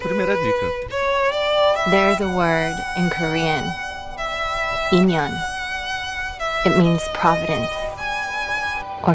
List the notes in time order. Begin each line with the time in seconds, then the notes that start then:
0.00 B4
0.90 C#5
1.32 D5
1.75 E5
2.21 F#5
4.17 E5
5.07 F#5
6.39 E5
6.83 D#5
7.97 G#5